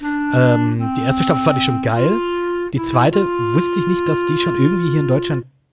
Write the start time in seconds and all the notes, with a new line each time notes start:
0.00 D4
0.76 C4
1.92 F4
2.74 E4
3.10 F4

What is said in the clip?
Ähm, die erste Staffel fand ich schon geil. Die zweite wusste ich nicht, dass die schon irgendwie hier in Deutschland